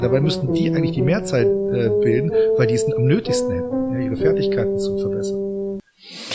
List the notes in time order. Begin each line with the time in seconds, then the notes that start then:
0.00 G3
0.22 F#3
0.47 E3
0.97 F#3
1.38 G3
1.84 G#3
2.30 A3
3.26 B3
3.70 C4
4.19 G3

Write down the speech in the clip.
Dabei müssten die eigentlich die Mehrzahl äh, bilden, weil die es am nötigsten hätten, ja, ihre Fertigkeiten zu verbessern.